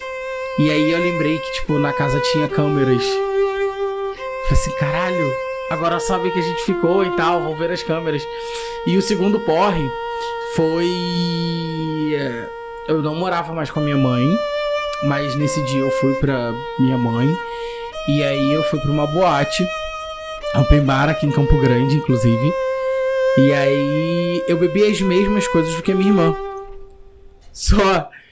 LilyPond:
\new Staff \with { instrumentName = "violin" } { \time 4/4 \tempo 4 = 72 c''2 b'4 g'4~ | g'4 c''2 ais'4 | f'4 ais'2.~ | ais'1~ |
ais'8 d''2 c''4 ais'8~ | ais'4. dis''8 d''8 dis''4.~ | dis''8 d''8 dis''8 ais'4 c''4.~ | c''2 b'4 g'4 | }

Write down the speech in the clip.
E aí eu lembrei que, tipo, na casa tinha câmeras. Falei assim, caralho, agora sabe que a gente ficou e tal, vou ver as câmeras. E o segundo porre foi. é, Eu não morava mais com a minha mãe, mas nesse dia eu fui pra minha mãe. E aí eu fui pra uma boate, open bar aqui em Campo Grande, inclusive. E aí eu bebi as mesmas coisas do que a minha irmã. Só